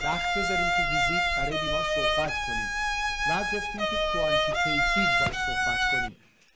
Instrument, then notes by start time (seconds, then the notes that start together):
violin
0.00 F5
1.51 D#5
2.28 G#5
3.78 D#5
4.54 F5
5.32 F#5